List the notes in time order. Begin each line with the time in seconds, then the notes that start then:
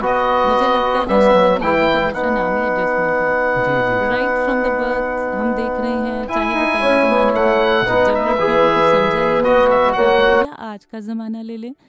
0.00 B3 F#4 B4 D#5
1.07 G3 B3 E5
1.33 F#3
1.60 E3 E4 G5
2.11 B3 D#4 F#5
6.28 E4 G#5
6.52 D#4
6.79 C#4 C#5
7.07 B3
7.33 A3 F#5
7.84 B3 D#4 B4
8.14 E5
8.37 E3 G#4
9.42 B3 F#4 D#5
9.69 E5
9.92 A#3 C#5 F#5